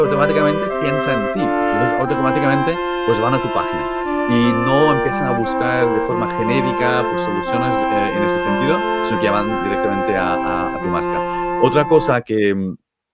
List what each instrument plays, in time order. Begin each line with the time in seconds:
0.00 bassoon G3, clarinet G4, oboe B4, flute D5
0.69 bassoon C4, oboe C5, flute E5
1.34 bassoon D4, clarinet F4, oboe A4, flute F5
2.02 bassoon C4, clarinet E4, flute G5
2.08 oboe C5
2.72 clarinet F4, bassoon F4, flute A5
3.38 bassoon E4
4.04 bassoon D4, oboe D5
4.42 bassoon C4
4.75 bassoon A#3, flute G5
5.09 bassoon G3
5.41 bassoon C4, clarinet E4, oboe C5
5.78 bassoon A#3
6.08 bassoon F3, clarinet F4, flute A5
6.44 bassoon G3
6.76 bassoon A3
7.10 bassoon F3
7.44 bassoon C4, clarinet E4, flute G5
8.09 bassoon F3, clarinet F4, flute A5
8.44 bassoon G3
8.78 bassoon A3
9.12 bassoon F3
9.47 bassoon C4, flute G5
10.13 bassoon C3, clarinet E4
10.78 bassoon F3, clarinet F4, flute A5
11.83 clarinet E4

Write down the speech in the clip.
automáticamente piensa en ti. Entonces, automáticamente, pues van a tu página y no empiezan a buscar de forma genérica, pues soluciones eh, en ese sentido, sino que ya van directamente a, a tu marca. Otra cosa que